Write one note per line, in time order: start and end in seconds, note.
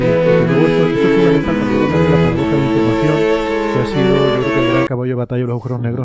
0.00 0.96 E3
0.00 0.23 G#3
0.00 0.46 B3
0.00 0.23 E4
0.23 0.46 A3
0.23 0.48 F#4
0.46 0.94 B3
0.46 1.66 E4
0.46 0.94 G#4
0.94 1.43 C#3
0.94 1.43 C#4
0.94 1.40 A4
1.40 1.89 G#2
1.40 1.90 B3
1.40 2.35 B4
1.66 1.90 F#4
1.89 2.36 E2
1.89 3.93 E4
1.89 2.36 G#4
2.36 2.98 A2
2.36 4.62 A4
2.36 3.92 C#5
2.99 3.46 A3
3.47 3.91 G#3
3.91 4.15 F#3
3.91 4.40 F#4
3.91 4.40 D5
4.18 4.41 G#3
4.40 4.62 A3
4.40 4.87 E4
4.40 4.87 C#5
4.62 4.86 A#3
4.62 4.87 G4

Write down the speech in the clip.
Y, que luego esto, esto es fundamental para luego hablar de la paradoja de la información, que ha sido, yo creo que el gran caballo de batalla de los agujeros negros